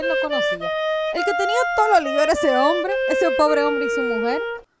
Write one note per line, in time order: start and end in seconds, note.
0.01 0.29 C5
0.29 0.58 D5
0.59 1.16 D#5
1.16 2.02 F5
2.02 2.31 D#5
2.33 2.87 D5
2.87 3.44 C5
3.45 4.60 A#4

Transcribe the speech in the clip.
él no conocía. El que tenía todo lo libre ese hombre, ese pobre hombre y su mujer.